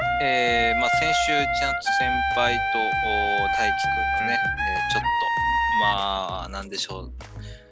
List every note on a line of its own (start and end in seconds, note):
0.00 1.82 F5
1.85 4.57 G5
4.57 5.02 G#5
5.03 5.93 A#5